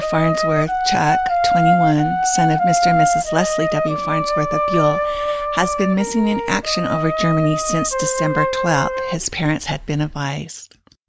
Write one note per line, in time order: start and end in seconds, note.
0.00 0.65 D#5
0.66 1.29 F#5
1.29 1.93 F5
1.96 2.59 F#5
2.59 3.23 F5
3.24 3.88 D#5
3.88 5.97 D5
5.97 6.61 A#4
6.62 7.90 D#5
7.90 9.19 C5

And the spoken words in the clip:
Farnsworth, Chuck, 21, son of Mr. and Mrs. Leslie W. Farnsworth of Buhl, has been missing in action over Germany since December 12th. His parents had been advised.